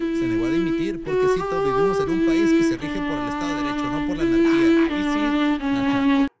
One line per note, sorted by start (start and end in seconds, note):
0.00 1.04 E4
1.07 1.38 F#4
1.38 2.07 G4
2.07 2.77 E4
2.81 4.19 D4
4.19 4.89 E4
4.89 5.59 D4
5.59 6.28 C#4